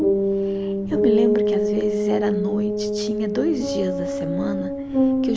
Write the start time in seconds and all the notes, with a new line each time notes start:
0.00 G3
0.92 G#3
3.59 C#4
4.93 C4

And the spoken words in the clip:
Eu me lembro que às vezes era noite, tinha dois dias da semana que o